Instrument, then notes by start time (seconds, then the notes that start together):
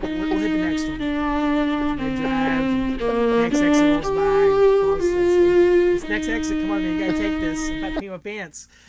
viola
0.02 D#4
1.00 D4
1.98 C4
3.00 A#3
3.50 D4
4.02 G4
5.00 F4
6.02 D#4